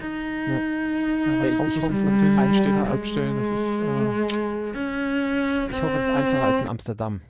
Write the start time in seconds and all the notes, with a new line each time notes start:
0.00 D#4
1.90 G3
2.86 G#3
4.74 C#4
5.71 C4